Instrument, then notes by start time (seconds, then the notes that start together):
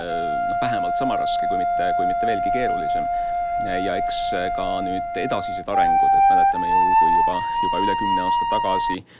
flute
0.00 F5
5.71 G5
6.52 A5
7.32 A#5